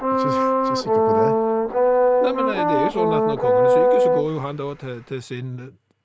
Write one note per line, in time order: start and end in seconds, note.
0.00 0.84 C4
0.84 1.68 A3
1.72 2.33 B3
2.33 2.54 C4
2.56 2.93 D4
2.93 3.35 A3
3.40 4.25 B3